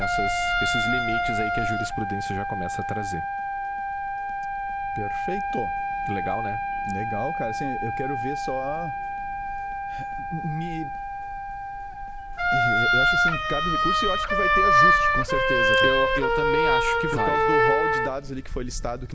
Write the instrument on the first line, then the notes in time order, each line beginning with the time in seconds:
oboe
0.00 F5
1.90 G5
12.37 F5
13.31 D#5
14.28 D5
15.28 C5
16.21 A#4
17.17 A4